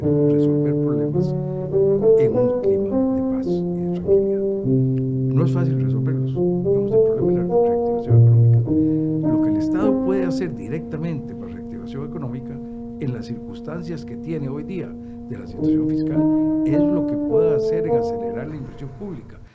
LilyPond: \new Staff \with { instrumentName = "tuba" } { \time 4/4 \tempo 4 = 104 d2 fis4 g8 a8 | b8 g8 c'4 f4 g4 | c2. f8 g8 | a8 f8 ais4 ais,4 dis4 |
dis'4 c'4 ais2~ | ais1~ | ais2. dis4 | dis'4 d'4 a4 ais4 | }